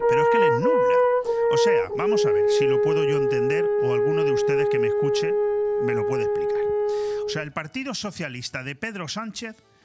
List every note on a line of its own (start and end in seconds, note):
0.00 0.61 A#4
0.61 1.23 B4
1.25 1.87 A#4
1.89 7.49 G#4